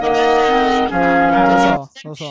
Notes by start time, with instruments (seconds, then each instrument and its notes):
0.00 bassoon D#3, clarinet A#3, oboe D#5, flute F#5
0.47 clarinet C4
0.88 bassoon F3, clarinet C#4, oboe G#4, flute F5
1.32 bassoon F#3, oboe A#4